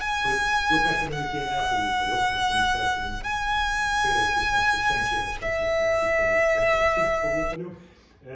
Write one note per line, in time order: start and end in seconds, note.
0.00 1.07 G#5
1.12 3.23 F#5
3.23 5.37 G#5
5.42 7.56 E5